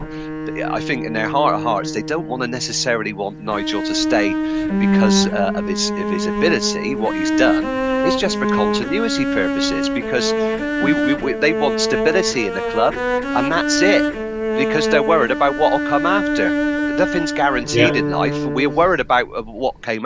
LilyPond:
\new Staff \with { instrumentName = "cello" } { \time 4/4 \tempo 4 = 102 dis1~ | dis2 dis'2 | g4 gis2. | dis'4 c'4 gis4 cis'4~ |
cis'4 a4 d'4 a4~ | a4 ais4 b8 cis'8 d'4 | a2 d'2~ | d'2 d2 | }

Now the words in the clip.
I think in their heart of hearts, they don't want to necessarily want Nigel to stay because uh, of his of his ability, what he's done. It's just for continuity purposes because we, we, we they want stability in the club, and that's it. Because they're worried about what will come after. Nothing's guaranteed in life. We're worried about uh, what came